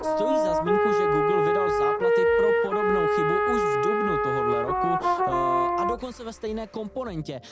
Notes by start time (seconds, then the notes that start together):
0.00 D#4
0.65 G#4
2.00 A#4
2.70 G#4
4.67 F#4
5.02 F4
5.18 F#4
5.31 F4